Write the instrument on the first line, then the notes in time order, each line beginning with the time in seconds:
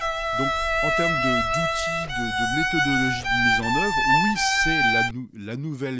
violin
0.00 E5
2.09 F#5
3.24 G5
3.62 A5
4.35 G5